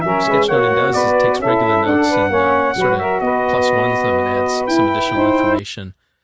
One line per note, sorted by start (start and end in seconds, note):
0.00 0.26 F#3
0.00 0.48 C#4
0.00 0.27 A#4
0.00 0.45 E5
0.26 0.48 G#3
0.26 0.46 B4
0.46 0.94 A#3
0.46 1.42 F#4
0.46 0.91 C#5
0.46 0.93 F#5
0.93 1.39 B3
0.93 1.39 B4
0.93 1.38 D5
1.39 1.84 C#4
1.39 1.85 E4
1.39 2.08 A4
1.39 1.85 E5
1.85 2.29 D4
1.85 2.98 F#5
2.08 2.29 B4
2.29 2.75 A#3
2.29 2.74 C#4
2.29 2.75 C#5
2.74 3.20 F#3
2.74 4.68 F#4
2.74 2.99 B4
2.98 3.22 A#4
2.98 3.20 E5
3.20 4.68 B3
3.20 5.15 B4
3.20 4.66 D#5
4.66 5.13 E4
4.66 5.59 E4
4.66 5.57 G5
5.15 5.59 D#4
5.15 5.59 C5